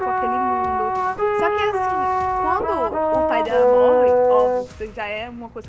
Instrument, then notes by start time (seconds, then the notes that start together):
trombone
0.00 F#4
1.18 G#4
1.72 F#4
2.62 E4
2.92 D#4
3.49 B3